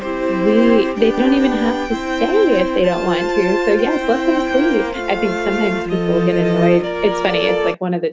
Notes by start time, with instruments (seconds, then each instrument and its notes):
0.00 cello C4, viola E4, violin G4 C5
0.95 cello B3, viola D4, violin G5
1.89 cello C4, viola E4, violin C5
2.82 cello F4, viola F4, violin A5
3.78 violin G5
3.99 cello C4, viola E4
4.49 cello A#3
4.93 cello A3, viola F4, violin F5
5.85 cello F3, violin A4 D#5
6.81 cello A#3, violin A#4 D5
7.30 violin A4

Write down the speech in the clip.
we they don't even have to stay if they don't want to so yes let them sleep i think sometimes people get annoyed it's funny it's like one of the